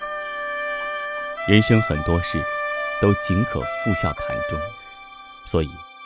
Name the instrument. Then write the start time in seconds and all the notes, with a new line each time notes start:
trumpet
0.00 D5
1.36 E5
1.93 D5
3.60 E5
4.17 D5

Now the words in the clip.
人生很多事，都仅可付笑谈中，所以，